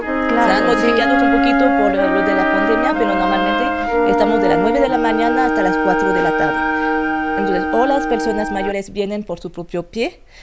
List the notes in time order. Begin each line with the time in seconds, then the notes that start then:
0.00 C4 D#4 G#4 D#5
0.97 C#4 F5
1.96 D#4 G4 D#5
2.91 G#3 C5 F5
3.87 A#3 D4 A#4
4.85 D#3 D#4 G5